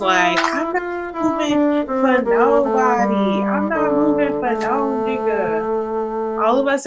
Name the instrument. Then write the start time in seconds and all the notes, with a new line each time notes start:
bassoon
0.00 E4
0.76 F4
1.13 E4
1.48 D4
1.87 C4
2.24 A#3
2.63 A3
2.96 G3
3.72 D3
4.44 A3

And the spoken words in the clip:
like, I'm not moving for nobody. I'm not moving for no nigga. All of us